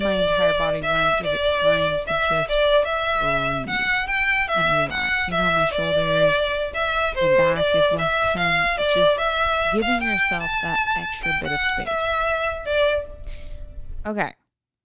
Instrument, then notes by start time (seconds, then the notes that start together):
violin
0.00 D5
0.82 E5
1.23 D5
2.06 E5
2.48 D5
2.84 E5
3.66 F#5
4.07 G5
4.47 E5
4.89 F#5
5.31 E5
5.71 D5
6.73 E5
7.14 C5
7.55 D5
7.98 E5
8.36 F5
8.77 D5
9.17 E5
9.81 F5
10.00 G5
10.39 A5
11.22 G5
11.44 F#5
11.85 E5
12.65 D5